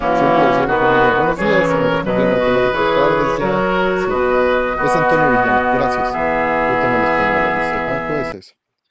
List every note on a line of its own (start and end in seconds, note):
0.00 0.66 E3
0.00 0.66 A#3
0.00 0.67 C#4
0.00 0.70 F#4
0.66 1.35 D#3
0.66 1.34 B3
0.66 1.35 F#4
0.66 1.35 B4
1.35 2.05 C#3
1.35 2.03 E3
1.35 1.69 G#4
1.35 2.03 C#5
1.69 2.03 A#4
2.03 2.72 B2
2.03 2.37 F#3
2.03 3.39 B4
2.03 2.74 D#5
2.37 2.71 F#4
2.72 3.40 E3
2.72 3.40 G#4
2.72 4.09 C#5
3.39 4.09 F#3
3.39 4.76 F#4
3.39 4.07 A#4
4.09 4.77 B2
4.09 4.76 B4
4.09 6.12 D#5
4.76 5.45 B3
4.76 8.32 B3
4.76 6.12 F#4
5.45 6.13 B2
6.12 8.32 E3
6.12 8.32 G#4
6.12 8.32 E5